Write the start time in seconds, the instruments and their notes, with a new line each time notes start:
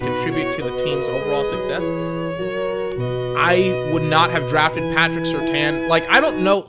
0.00 tuba B2, viola D#4, horn F#4, violin B4
0.27 viola E4, violin C#5
0.58 tuba B3, viola F#4, horn B4, violin D#5
0.89 tuba A#3
1.18 tuba G#3, viola G#4
1.51 tuba F#3
1.76 tuba E3, violin C#5
2.37 tuba F#3, viola F#4, horn A#4
2.96 tuba B2, horn B4, violin D#5
4.73 tuba E3, viola E4, violin G#5
5.38 tuba E4
6.21 tuba D#4, viola F#4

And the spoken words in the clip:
contribute to the team's overall success. I would not have drafted Patrick Surtain. Like, I don't know.